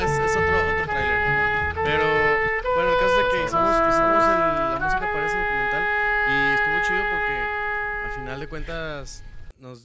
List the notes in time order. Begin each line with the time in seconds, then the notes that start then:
0.00 A4
0.87 G#4
1.75 A4
2.64 B4
3.51 E4
4.79 F#4
5.00 G#4